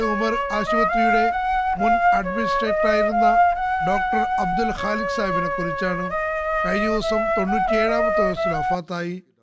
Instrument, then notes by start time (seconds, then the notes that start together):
flute
0.00 C#5
0.66 D#5
0.88 F5
1.31 F#5
1.78 F5
2.23 C#5
2.65 D#5
3.10 F5
3.54 F#5
4.76 C#5
6.10 D#5
7.01 E5
7.46 F#5
7.67 E5
7.88 D#5
8.36 E5
8.53 F#5